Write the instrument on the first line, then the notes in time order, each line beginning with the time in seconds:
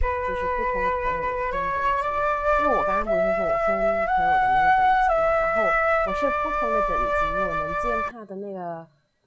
flute
0.01 B4
1.52 C#5
2.02 D5
3.05 E5
4.07 F#5
5.08 E5
6.06 D5